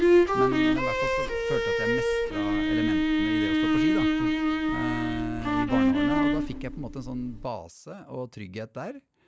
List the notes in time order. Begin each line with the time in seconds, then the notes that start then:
0.00 F4
0.27 G4
0.51 D#4
0.76 C5
1.28 A#4
2.30 D#4
5.44 D4
5.68 C4
5.94 D4